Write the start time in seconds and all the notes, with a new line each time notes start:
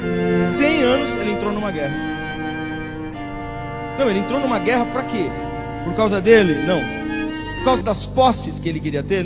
0.00 F3 F4 A4 F5
0.54 A#3 D5
1.56 D#3 D#4 A#4 G5
3.12 A#3 D4 F5
6.24 D#4 G5
7.07 G#5
7.27 A#5
7.58 C#4 F4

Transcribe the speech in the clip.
100 anos ele entrou numa guerra. Não, ele entrou numa guerra para quê? Por causa dele? Não causa das posses que ele queria ter?